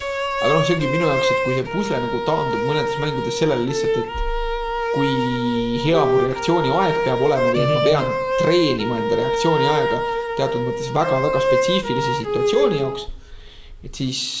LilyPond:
\new Staff \with { instrumentName = "violin" } { \time 4/4 \tempo 4 = 147 cis''2 c''2 | ais'1~ | ais'4 a'4 ais'2~ | ais'2~ ais'8 g'4 ais'8~ |
ais'2 c''8 d''4 c''8~ | c''4. ais'2~ ais'8~ | ais'2. c''4~ | c''4 ais'4 gis'2 | }